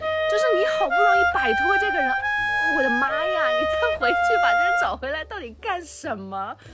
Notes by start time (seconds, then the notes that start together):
0.00 D#5
0.89 F5
1.33 G5
2.21 G#5
3.08 D#5
4.00 F5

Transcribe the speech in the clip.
就是你好不容易摆脱这个人，我的妈呀！你再回去把这人找回来，到底干什么？